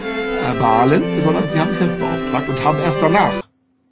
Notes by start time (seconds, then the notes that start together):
0.00 A3 C4 A4 F5
0.25 B3
0.50 C4 G4 E5
0.98 F3 A4 D5
1.48 G3 B3 G4
1.73 F3
1.97 E3 C4 E5
2.23 D3
2.47 C3 G4 C5
2.93 G3 D5
3.22 B4
3.33 F4